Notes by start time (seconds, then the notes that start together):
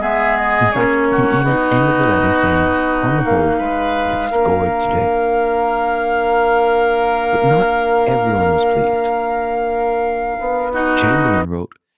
0.00 G#3 B3 G#4 E5
0.36 D#5
0.71 A#3 C#4 C#5
1.11 F#4
1.43 B3 D#4 D#5
3.24 A#3 F5
3.58 G#3 B4
4.31 A#3 D4 A#4
10.39 B3
10.72 D#4 F#4 D#5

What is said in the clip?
In fact, he even ended the letter saying, On the whole, we have scored today. But not everyone was pleased. Chamberlain wrote